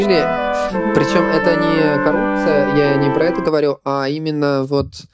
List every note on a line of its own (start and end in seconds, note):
0.00 0.70 G#3
0.00 0.71 B3
0.00 0.70 B4
0.00 0.36 E5
0.36 0.71 D5
0.71 1.06 A3
0.71 1.40 E4
0.71 2.11 A4
0.71 1.42 C5
1.06 1.41 G3
1.40 2.08 F#3
1.40 2.80 D4
1.40 1.76 D5
1.76 2.10 C5
2.08 2.78 G3
2.08 3.48 G4
2.08 2.80 B4
2.81 3.48 C3
2.81 3.48 E4
2.81 3.17 A4
3.17 3.33 B4
3.33 3.48 C5